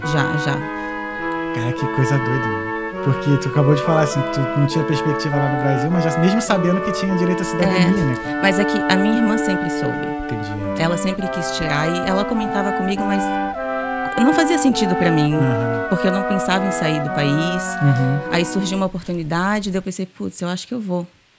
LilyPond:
<<
  \new Staff \with { instrumentName = "flute" } { \time 4/4 \tempo 4 = 102 b'2. cis''4~ | cis''2 d''4 e''4 | cis''4 fis''4 e''4 d''4 | cis''2 fis''2~ |
fis''2 d''4 e''4~ | e''4 fis''4 g''4 e''8 fis''8 | g''4 fis''4 e''4 dis''4 | e''4 dis''4 cis''8 b'4. | }
  \new Staff \with { instrumentName = "oboe" } { \time 4/4 fis'4 gis'2 a'4~ | a'4 ais'4 b'2 | a'2 gis'4 a'4~ | a'1~ |
a'2 b'4 g'4~ | g'4 a'4 b'4 g'4~ | g'4 a'4 g'8 fis'4. | gis'4 fis'2. | }
  \new Staff \with { instrumentName = "clarinet" } { \time 4/4 dis'2 e'2~ | e'4 fis'2 e'4~ | e'4 d'8 cis'8 b4 fis'4 | e'2 d'2~ |
d'2. c'4~ | c'2 d'4 c'4 | d'4 c'4 cis'4 b4~ | b2 ais4 dis'4 | }
  \new Staff \with { instrumentName = "bassoon" } { \time 4/4 b4 gis4 e4 a4~ | a4 fis4 b8 a8 gis4 | a4 d4 e4 fis8 gis8 | a4 a,4 d2~ |
d2 g4 c4 | c'8 b8 a4 g4 c'4 | b4 a4 ais4 b4 | e4 fis2 b,4 | }
>>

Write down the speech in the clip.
Já, já. Cara, que coisa doida. Porque tu acabou de falar assim, que tu não tinha perspectiva lá no Brasil, mas já, mesmo sabendo que tinha direito à cidadania, é, né? Mas é que a minha irmã sempre soube. Entendi. Ela sempre quis tirar e ela comentava comigo, mas não fazia sentido para mim, uhum. porque eu não pensava em sair do país. Uhum. Aí surgiu uma oportunidade, daí eu pensei, putz, eu acho que eu vou.